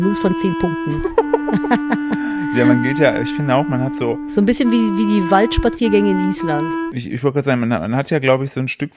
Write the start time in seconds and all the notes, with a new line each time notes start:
0.00 E4
1.16 D4
4.61 E4
5.79 D4
6.35 E4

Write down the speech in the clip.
Null von zehn Punkten. Ja, man geht ja, ich finde auch, man hat so, So ein bisschen wie, wie die Waldspaziergänge in Island. ich, ich wollte gerade sagen, man, hat- man hat ja, glaube ich, so ein Stück